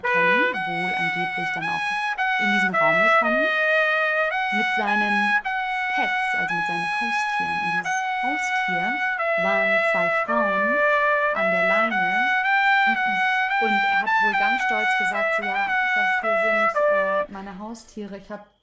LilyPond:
\new Staff \with { instrumentName = "trumpet" } { \time 4/4 \tempo 4 = 111 b'4 fis''2 gis''4 | fis''4 e''4 dis''2 | fis''4 gis''4 fis''2 | gis''2~ gis''8 fis''4.~ |
fis''4 e''2 d''4~ | d''4 e''4 fis''4 g''4 | fis''4 g''4 a''8 g''8 fis''4 | e''8 fis''16 g''16 fis''4 e''4 d''4 | }